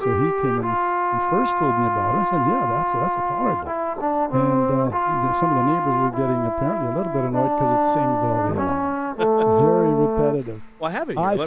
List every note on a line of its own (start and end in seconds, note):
0.00 0.61 G4
0.62 3.65 F4
3.65 3.96 E4
4.00 4.29 D4
4.29 4.90 C4
4.92 6.12 F4
6.12 7.32 E4
7.32 8.55 D4
8.57 9.16 C#4
9.16 10.38 A3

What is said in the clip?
so he came in and first told me about it. I said, "Yeah, that's that's a collared dove." And uh, the, some of the neighbors were getting apparently a little bit annoyed because it sings all day long, very repetitive. Well, I have it here. I let